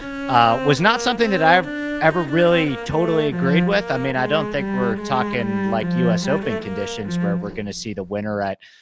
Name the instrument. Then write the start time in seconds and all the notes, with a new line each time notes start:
cello
0.00 C#4
0.42 C4
0.77 A#3
1.22 C4
1.63 D4
2.10 D#4
2.29 D4
2.48 C4
2.67 A#3
2.90 A3
3.31 F3
3.72 A#3
4.15 G#3
4.57 G3
4.97 G#3
5.38 G3
5.81 F3
6.22 G3
6.42 A3
6.62 A#3
7.06 F3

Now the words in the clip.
uh, was not something that I ever really totally agreed with. I mean, I don't think we're talking like US Open conditions where we're going to see the winner at